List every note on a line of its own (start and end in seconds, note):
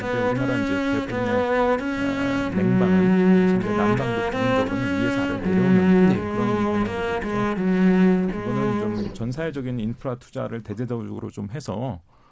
0.00 0.36 B3
0.36 1.08 C#4
1.10 1.79 B3
1.79 2.51 C#4
2.53 3.61 F#3
3.61 3.98 G#3
3.98 4.32 A#3
4.32 4.67 C4
4.67 5.39 C#4
5.44 6.15 F#3
6.15 6.85 G#3
6.85 7.22 A#3
7.23 7.56 G#3
7.56 8.28 F#3
8.32 9.04 G#3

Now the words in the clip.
근데 우리나라 이제 대부분의 어, 냉방은 심지어 난방도 부분적으로는 위에서 아래로 내려오는 예. 그런 방향으로 돼 있죠. 이거는 좀 전 사회적인 인프라 투자를 대대적으로 좀 해서